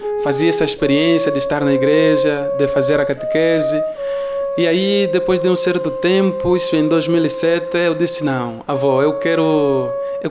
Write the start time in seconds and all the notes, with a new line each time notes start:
0.00 G#4
0.78 C#5
1.58 C5
2.34 C#5
3.16 D#5
3.95 C#5
4.74 C5
8.67 C#5